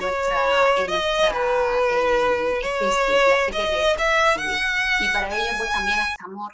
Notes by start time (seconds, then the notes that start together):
0.00 C#5
0.88 D#5
1.33 B4
2.62 C#5
3.52 D#5
3.98 E5
4.37 F#5
5.30 G#5